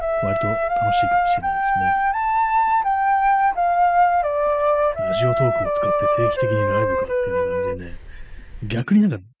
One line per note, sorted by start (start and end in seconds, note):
0.00 0.68 E5
0.68 1.39 F5
1.41 2.12 G5
2.12 2.83 A5
2.83 3.54 G5
3.55 4.23 F5
4.23 4.93 D5
4.95 5.64 E5
5.64 6.35 D5
6.36 7.06 C5
7.07 7.78 B4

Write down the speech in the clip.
割と楽しいかもしれないですね。ラジオトークを使って定期的にライブかっていうような感じでね、逆になんか、